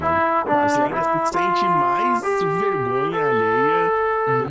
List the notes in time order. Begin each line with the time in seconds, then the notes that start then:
0.01 E4
0.46 D4
0.91 E4
1.33 F4
2.22 G4
3.12 A4